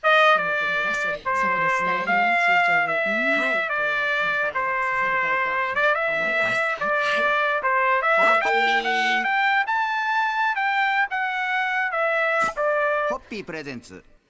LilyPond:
\new Staff \with { instrumentName = "trumpet" } { \time 4/4 \tempo 4 = 146 dis''4 d''2 c''4~ | c''4 f''2 e''4~ | e''4 d''2 c''4~ | c''2 d''8 e''4.~ |
e''8 d''2 c''4 e''8~ | e''8 g''4 fis''4 g''4 a''8~ | a''4.~ a''16 g''4~ g''16 fis''4~ | fis''4 e''4. d''4. | }